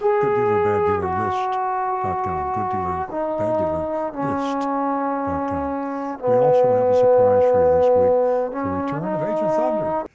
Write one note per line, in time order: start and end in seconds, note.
0.00 1.01 G#4
1.01 3.08 F#4
3.10 4.12 D#4
4.12 6.18 C#4
6.18 8.51 B3
8.51 9.01 C#4
9.01 10.05 D#4